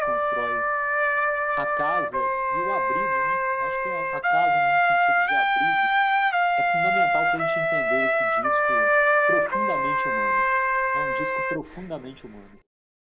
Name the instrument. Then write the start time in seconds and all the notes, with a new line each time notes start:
trumpet
0.00 D5
2.12 C5
4.23 F5
5.27 G5
6.32 F5
7.38 E5
8.43 D5
9.51 C5